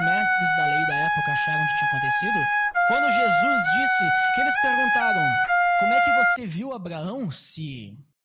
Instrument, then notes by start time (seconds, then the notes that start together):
trumpet
0.00 F#5
0.90 G#5
2.74 F5
3.64 F#5
4.55 G#5
5.00 F#5
5.48 F5